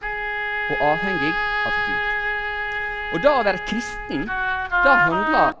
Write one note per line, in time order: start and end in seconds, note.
0.01 4.26 G#4
4.26 4.68 F#4
4.70 5.10 F4
5.10 5.52 D#4